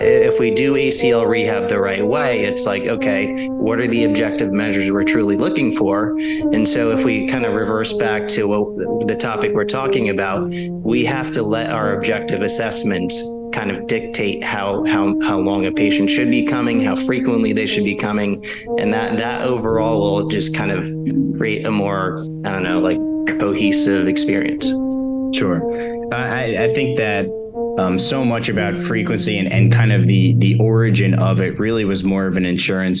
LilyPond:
\new Staff \with { instrumentName = "tuba" } { \time 4/4 \tempo 4 = 61 a4 ais4 b4 c'4 | d'4 dis'4. d'8 c'8 ais8 | gis4 ais8 gis8 g8 f8 dis4 | ais2. dis'4 |
d'4 c'4 gis4 ais4 | dis2. dis'4 | d'4 c'4 ais4 a4 | ais4 f4 ais,2 | }